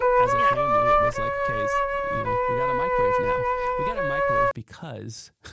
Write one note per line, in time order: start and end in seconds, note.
0.00 0.26 B4
0.26 0.54 C#5
0.55 1.11 D5
1.14 2.24 C#5
2.24 3.94 B4
3.94 4.51 C#5